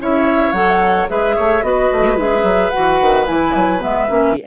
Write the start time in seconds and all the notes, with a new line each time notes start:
0.00 C#4 E4 C#5 E5
0.52 F#3 A4 F#5
1.08 G#3 G#4 B4 E5
1.35 A3 C#5
1.62 B3 F#4 B4 D#5
1.91 A3
2.17 G#3 G#4 E5
2.42 F#3
2.70 F#4 F#5
2.77 E3
3.01 D#3
3.25 E3 E4 G#5
3.55 F#3
3.79 G#3 B3 E5
4.09 A#3 C#4